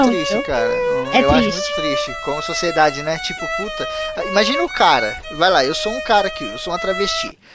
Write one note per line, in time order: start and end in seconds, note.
0.00 0.52 C#5
0.53 1.05 B4
1.05 1.55 C#5
1.55 2.07 D5
2.07 3.11 E5
3.14 3.38 F#5
3.38 3.64 E5
3.64 4.16 D#5
4.20 4.67 C#5
4.67 5.19 F#5
5.23 6.76 D#5
6.76 7.28 E5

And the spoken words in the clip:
acho triste, entendeu? cara. Hum, É eu acho triste. muito triste. Como sociedade, né? Tipo, puta. Imagina o cara. Vai lá, eu sou um cara aqui, eu sou uma travesti.